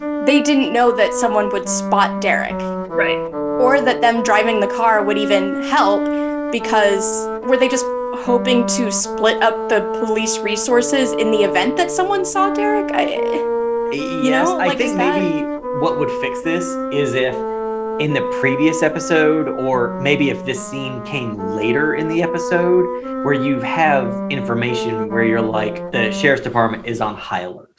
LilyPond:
\new Staff \with { instrumentName = "bassoon" } { \time 4/4 \tempo 4 = 73 d'4 b4 g4 fis8 e8 | d4 b4 cis'4 d'4 | a4 b4 g4 a4~ | a4 d2 d'4 |
ais4 c'4 d'4 b4 | c'4 a4 b4 c'4 | fis4 gis4 a4 b4 | c'4 g4 a8 g8 f8 g8 | }